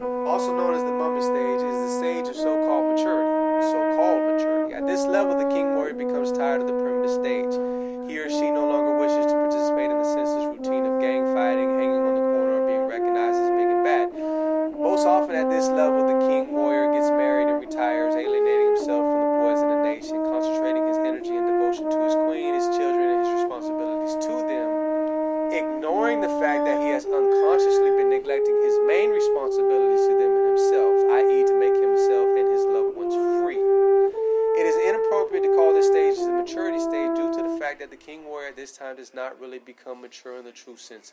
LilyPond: \new Staff \with { instrumentName = "horn" } { \time 4/4 \tempo 4 = 51 b2 dis'2 | cis'4 b2 d'4~ | d'4 c'2 f'4 | dis'8 d'8 c'4 d'4 dis'8 gis'8 |
d'4 dis'4 f'8 dis'8 f'4 | dis'2 d'4 g'4 | gis'4 g'2. | f'8 g'8 a'4 g'8. f'16 e'4 | }